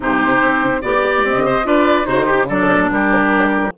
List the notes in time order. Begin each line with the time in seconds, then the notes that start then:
0.00 C3 D#4 G4 C5
0.41 C4
0.81 B3 G4 D5
1.24 C4 D#5
1.45 C5
1.63 D4 F4 B4 D5
2.05 D#4 F#4 C5
2.25 G4
2.49 F#3 D4 A4 D5
2.91 G3 G4 A#4